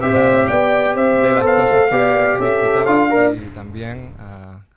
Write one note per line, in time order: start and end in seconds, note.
0.00 0.49 C4
0.00 1.40 G4
0.00 0.47 C5
0.00 0.48 E5
0.47 0.95 B3
0.47 0.95 D5
0.47 0.95 G5
0.95 1.42 C4
0.95 1.90 C5
0.95 1.44 E5
1.40 1.65 B3
1.40 1.88 A4
1.40 2.40 F5
1.69 1.90 A3
1.90 2.38 B3
1.90 2.86 G4
1.90 2.39 D5
2.38 2.86 C#4
2.38 3.10 A4
2.38 2.85 E5
2.85 3.34 D4
2.85 3.10 F4
2.85 3.33 F5
3.10 3.33 A#4
3.10 3.37 D5